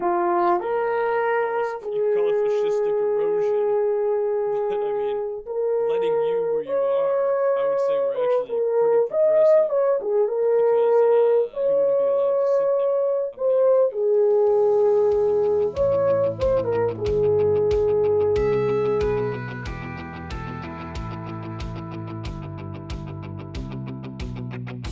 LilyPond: \new Staff \with { instrumentName = "horn" } { \time 4/4 \tempo 4 = 99 f'4 ais'2 gis'4~ | gis'1~ | gis'4 ais'2 cis''4~ | cis''4. b'8 ais'4 dis''4 |
cis''8 gis'8 ais'2 cis''4~ | cis''2 c''4 gis'4~ | gis'2 cis''4 c''8 ais'8 | gis'1 | }